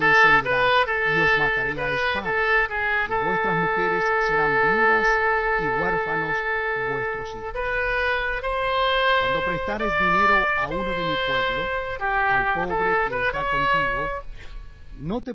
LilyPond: \new Staff \with { instrumentName = "oboe" } { \time 4/4 \tempo 4 = 135 a'4 b'4 a'2 | b'4 a'4 gis'4 a'4~ | a'1~ | a'1~ |
a'4 b'2 c''4~ | c''2 d''2 | c''2. g'4~ | g'8 a'4 b'8 cis''2 | }